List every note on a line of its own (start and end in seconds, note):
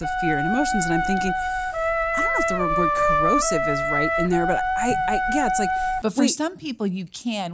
0.01 1.72 F#5
1.72 2.58 E5
2.58 3.41 D5
3.41 4.27 E5
4.29 6.01 F#5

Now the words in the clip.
of fear and emotions. And I'm thinking, I don't know if the word corrosive is right in there, but I, I yeah, it's like, But for wait, some people, you can.